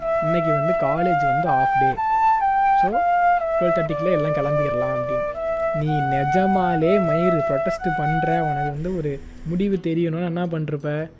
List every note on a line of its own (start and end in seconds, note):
0.00 0.95 E5
0.95 1.44 F5
1.45 1.93 G5
1.96 2.40 A5
2.40 2.89 G5
2.91 3.39 F5
3.39 3.88 E5
3.88 5.34 D5
5.34 5.82 E5
5.85 6.80 F#5
6.80 7.78 E5
7.78 8.75 F#5